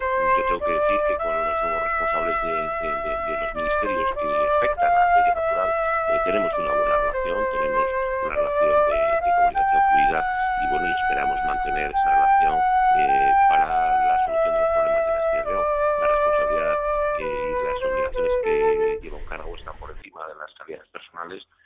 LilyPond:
\new Staff \with { instrumentName = "flute" } { \time 4/4 \tempo 4 = 101 c''4 d''4 e''2~ | e''2 d''8 c''8 d''4 | f''4 e''2 d''4 | c''2 d''4 e''8 f''8 |
g''4 fis''2. | g''4 fis''4 g''4 fis''4 | e''2 d''2~ | d''4 b'4 c''8 b'8 a'4 | }